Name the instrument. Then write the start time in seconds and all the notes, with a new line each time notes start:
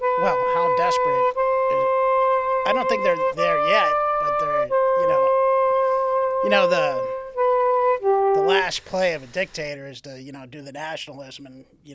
saxophone
0.00 B4
1.34 C5
3.35 D5
4.68 C5
7.34 B4
7.99 G4